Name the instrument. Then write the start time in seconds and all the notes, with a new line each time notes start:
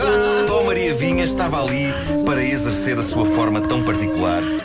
tuba
0.00 G#3
0.51 A#3
1.00 C4
1.55 C#4
2.06 D4
3.11 D#4